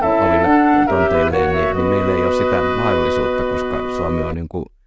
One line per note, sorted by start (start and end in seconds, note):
0.00 0.44 C#4
0.00 0.43 E4
0.00 0.86 A4
0.00 0.43 E5
0.43 0.87 D4
0.43 0.87 F#5
0.86 1.08 C#4
0.86 1.30 G4
0.86 1.08 A#4
0.86 1.30 E5
1.08 1.30 B3
1.08 1.31 B4
1.30 1.74 A#3
1.30 4.34 F#4
1.30 1.75 C#5
1.30 1.52 F#5
1.53 1.73 E5
1.73 4.34 B3
1.73 4.34 B4
1.73 4.34 D#5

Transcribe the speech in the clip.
omille tonteilleen, niin, niin meillä ei ole sitä mahdollisuutta, koska Suomi on niin kuin